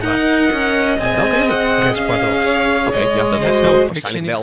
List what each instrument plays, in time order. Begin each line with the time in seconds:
0.00 cello D#4, viola A#4, violin D#5 F#5
0.52 cello C#4
0.98 cello C4, viola G#4, violin G#5
1.49 violin F#5
1.94 cello C#4, violin F5
2.45 violin C#5
2.91 cello G#3, violin D#5
3.41 viola F#4, violin C5